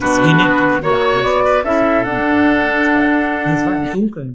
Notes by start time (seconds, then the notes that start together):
0.00 B2 D4 F#4 B4
0.39 B3
0.81 A#3 F#4 C#5
1.23 B3 D5
1.44 B4
1.63 C#4 E4 A4 E5
2.03 D4 F#5